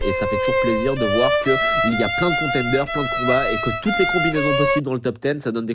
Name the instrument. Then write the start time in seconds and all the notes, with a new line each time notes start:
violin
0.01 C5
0.96 D5
1.45 E5
1.90 F5
2.86 E5
3.85 F5
4.34 C#5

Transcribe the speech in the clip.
Et ça fait toujours plaisir de voir que il y a plein de contenders, plein de combats et que toutes les combinaisons possibles dans le top 10, ça donne des